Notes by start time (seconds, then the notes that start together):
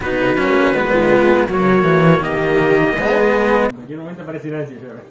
0.00 B3 D#4 F#4 B4
0.37 A#3 C#4
0.74 G#3 B3
0.91 F4
1.46 F#3 A#3 F#4 C#5
1.83 E3
2.19 D#3 G4 D#5
2.96 G#3 B3 G#4